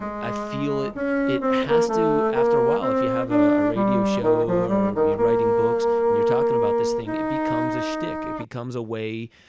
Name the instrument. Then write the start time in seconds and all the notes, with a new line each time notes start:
bassoon
0.00 G#3
0.95 C#4
1.40 C4
1.68 A#3
1.88 A3
2.33 A#3
2.80 C4
3.28 D4
3.74 G3
4.21 D#3
4.47 F3
4.68 G3
4.95 D#3
5.16 A#3
7.05 D#4